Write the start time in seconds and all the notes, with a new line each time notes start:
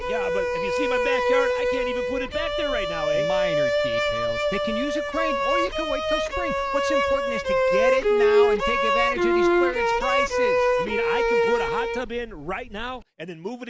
0.00 B4
2.31 D5
5.12 C#5
5.71 D#5
6.30 C#5
7.44 C5
8.02 G#4
8.59 C#5
9.16 F4
9.73 A#4
10.00 C#5
10.29 B4
10.88 A#4